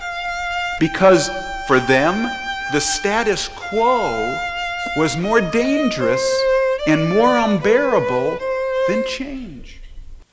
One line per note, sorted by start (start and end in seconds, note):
0.00 0.80 F5
0.82 3.60 G5
3.60 5.20 F5
5.22 5.99 D#5
5.99 6.79 C5
6.79 7.59 D5
7.61 8.39 B4
8.39 9.19 C5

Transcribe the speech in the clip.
Because for them, the status quo was more dangerous and more unbearable then change.